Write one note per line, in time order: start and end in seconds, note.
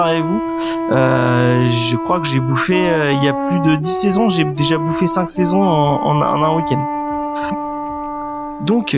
0.00 2.65 E4
2.68 3.04 D#4
3.04 3.80 C#4
3.80 4.52 F#4
4.52 5.28 E4
5.30 8.91 D4